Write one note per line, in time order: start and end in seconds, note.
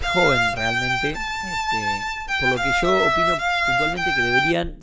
0.02 0.55 F5
0.55 1.12 G5
1.14 2.27 A5
2.27 2.55 G5
2.57 2.84 F5
2.84 3.38 E5
3.38 3.95 F5
3.96 4.53 G5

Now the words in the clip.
joven realmente, este, por lo que yo opino puntualmente que deberían